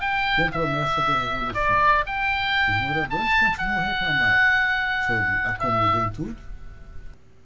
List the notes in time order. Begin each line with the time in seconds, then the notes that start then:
0.00 G5
0.51 E5
1.54 D5
2.06 G5
3.10 A5
3.58 F#5
5.59 E5